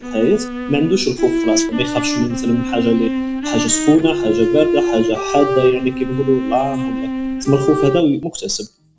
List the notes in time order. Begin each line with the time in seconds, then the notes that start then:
0.02 B3
1.18 E4
1.71 D4
2.29 C4
3.43 D4
3.68 D#4
3.99 F4
5.14 G4
5.73 C4
7.45 G4